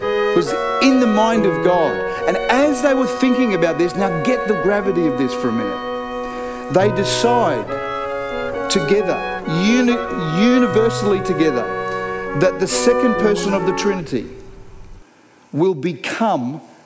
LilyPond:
<<
  \new Staff \with { instrumentName = "oboe" } { \time 4/4 \tempo 4 = 137 dis''4 e''4 dis''4 cis''4~ | cis''4 fis''4 dis''2~ | dis''4 cis''2 dis''4~ | dis''2.~ dis''8 b'8~ |
b'4. e''4 f''4 fis''8~ | fis''8 gis''4 fis''4 e''8 dis''4~ | dis''4. cis''2~ cis''8~ | cis''4 d''4. cis''16 b'16 a'4 | }
  \new Staff \with { instrumentName = "horn" } { \time 4/4 b'4 cis''4. b'4. | ais'4 cis''4 b'2~ | b'4 cis''2 b'4~ | b'2.~ b'8 fis'8~ |
fis'4. cis''2~ cis''8~ | cis''4 b'8 ais'8 b'8 cis''8 ais'8 b'8~ | b'4. ais'2~ ais'8~ | ais'4 fis'4 gis'4 fis'4 | }
  \new Staff \with { instrumentName = "trombone" } { \time 4/4 gis'4 fis'2 gis'4 | fis'1~ | fis'1~ | fis'2.~ fis'8 dis'8~ |
dis'4. gis'2 cis'8~ | cis'8 fis'4 cis'4 fis'4.~ | fis'1 | cis'4 b4. cis'16 d'16 cis'4 | }
  \new Staff \with { instrumentName = "tuba" } { \time 4/4 gis4 ais4 b4 e4 | fis4 ais4 b2~ | b4 ais2 b4~ | b2.~ b8 b,8~ |
b,4. cis'4. b8 ais8 | gis8 fis4. gis8 ais8 fis8 b8~ | b8 b,4 fis2~ fis8~ | fis4 b4 f4 fis4 | }
>>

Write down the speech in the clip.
was in the mind of God. And as they were thinking about this, now get the gravity of this for a minute. They decide together, uni- universally together, that the second person of the Trinity will become